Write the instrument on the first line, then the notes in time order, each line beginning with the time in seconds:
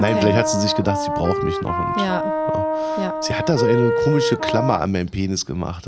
trombone
0.00 D#4
0.84 D4
1.23 G4
1.67 F4
2.08 D#4
3.55 A#4
4.38 D#4